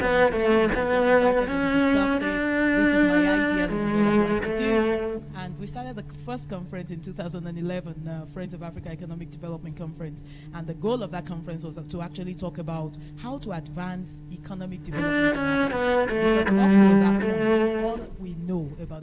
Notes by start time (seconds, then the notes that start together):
0.00 B3
0.32 A3
0.74 B3
1.47 C#4
2.21 D4
3.68 G#3
4.43 A3
5.16 D3
14.98 D4
15.34 C#4
15.70 B3
16.08 A3
16.46 G3
17.21 A3